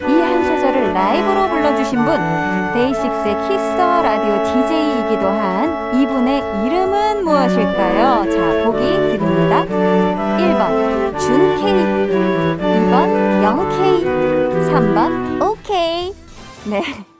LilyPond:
<<
  \new Staff \with { instrumentName = "clarinet" } { \time 4/4 \tempo 4 = 124 b'2 e''2 | fis''2 e''2~ | e''1~ | e''2. d''4~ |
d''4 cis''4 d''4 cis''4 | d''4 e''2 d''4 | b'4 cis''4 d''8 cis''8 b'4 | a'4 b'4 g'4 fis'4 | }
  \new Staff \with { instrumentName = "viola" } { \time 4/4 fis'2 b'4 a'4~ | a'1~ | a'1~ | a'1 |
e'2 fis'4 g'4 | a'4 b'4 a'8 g'8 fis'4 | g'2 a'4. g'8 | fis'2~ fis'8 e'4 dis'8 | }
  \new Staff \with { instrumentName = "saxophone" } { \time 4/4 d'2. cis'4 | d'2 cis'2~ | cis'1~ | cis'2. d'8 cis'8 |
b4 a2 e'4 | d'4. c'16 b16 c'4 d'4~ | d'4 e'4 d'2~ | d'4 b2. | }
  \new Staff \with { instrumentName = "cello" } { \time 4/4 b4. a8 gis4 a4 | d8 e8 fis8 d8 a2~ | a1~ | a2. fis4 |
gis4 a4 d4 e4 | fis4 g4 a4 d4 | g4 fis8 e8 fis4 g4 | d4 dis4 e4 b,4 | }
>>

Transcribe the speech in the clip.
이 한 소절을 라이브로 불러주신 분 데이식스의 키스터 라디오 DJ이기도 한 이분의 이름은 무엇일까요? 자, 보기 드립니다. 1번, 준K. 2번, 영K. 3번, 오케이. 네.